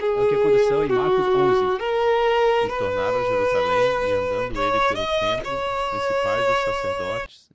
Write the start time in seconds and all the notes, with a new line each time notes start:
0.00 G#4
0.89 F#4
1.79 A#4
2.69 B4
4.55 C#5
4.95 D#5
5.44 C#5